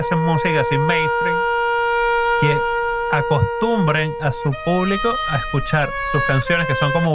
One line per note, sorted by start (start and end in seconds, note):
0.00 4.51 A#4
4.51 5.80 D#5
5.81 6.45 C#5
6.45 7.08 C5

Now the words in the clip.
hacen música así mainstream que acostumbren a su público a escuchar sus canciones que son como